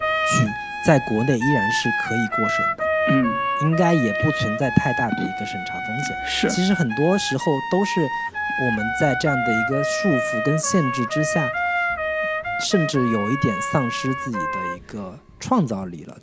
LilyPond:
\new Staff \with { instrumentName = "trumpet" } { \time 4/4 \tempo 4 = 130 dis''4 gis''2 a''4 | gis''8 fis''8 e''4 dis''4 cis''4 | dis''2 gis''4 fis''4~ | fis''2. gis''4 |
ais''2 gis''4 fis''4 | f''4 dis''2 cis''4 | dis''4 f''4 dis''4 f''8 dis''8 | cis''2. c''4 | }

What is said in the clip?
剧，在国内依然是可以过审的，嗯，应该也不存在太大的一个审查风险。是。其实很多时候都是我们在这样的一个束缚跟限制之下，甚至有一点丧失自己的一个创造力了。